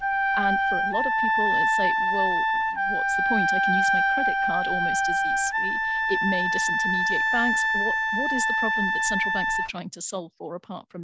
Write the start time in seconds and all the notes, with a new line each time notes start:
0.00 G5
0.92 A5
2.75 G5
5.51 A5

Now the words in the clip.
And for a lot of people, it's like, well, what's the point? I can use my credit card almost as easily. It may disintermediate banks. What what is the problem that central banks are trying to solve for apart from